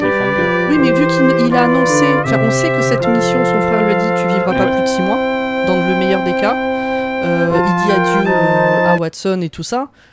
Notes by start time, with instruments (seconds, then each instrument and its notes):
0.00 tuba G3, trombone G4, horn B4, trumpet D5
0.36 tuba F3
0.73 tuba E3, trumpet C5, horn C5
1.50 trombone F4, horn B4, trumpet D5
1.86 tuba D3
2.23 tuba C3, trombone G4, horn C5, trumpet E5
2.99 tuba F3, trombone A4, trumpet F5
4.48 tuba C4, trombone E4, trumpet G5
7.49 tuba F3, trombone F4, trumpet A5
7.88 horn A#4, trumpet G5
8.25 trombone D#4, horn C5, trumpet A5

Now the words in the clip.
cliffhanger. Oui, mais vu qu'il il a annoncé, enfin, on sait que cette mission, son frère lui a dit, tu vivras pas Ouais. plus de six mois, dans le meilleur des cas. Euh, il dit adieu euh, à Watson et tout ça.